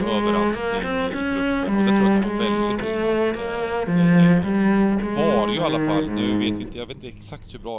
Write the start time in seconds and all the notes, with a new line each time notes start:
0.00 G#3
0.54 A#3
0.83 C4
1.13 C#4
1.67 G3
2.23 G#3
2.81 A3
3.34 A#3
3.86 F3
4.43 G3
5.02 G#3
5.56 D#3
6.07 G#2